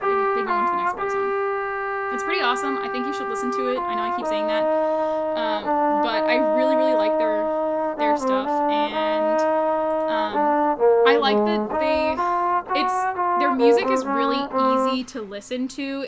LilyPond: \new Staff \with { instrumentName = "trombone" } { \time 4/4 \tempo 4 = 128 g'4 f'4 g'2~ | g'1 | f'4 dis'2. | d'4 dis'2.~ |
dis'4 d'8 c'8 d'4 dis'4~ | dis'2 d'4 ais4 | gis4 dis'4 f'4 fis'4 | f'4 ais8 c'8 cis'4 c'4 | }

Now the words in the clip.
they, they go into the next part of the song. It's pretty awesome. I think you should listen to it. I know i keep saying that. Um, but i really really like their their stuff. And um, i like that they it's their music is really easy to listen to